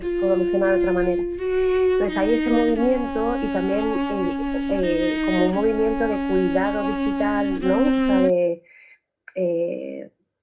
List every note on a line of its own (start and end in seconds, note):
0.02 1.39 F4
1.39 2.08 F#4
2.08 2.76 D#4
2.76 4.82 C#4
4.82 5.51 D#4
5.53 7.60 C#4
7.61 8.30 C4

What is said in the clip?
soluciona de otra manera. Entonces hay ese movimiento y también eh, eh, como un movimiento de cuidado digital, ¿no? O sea, de,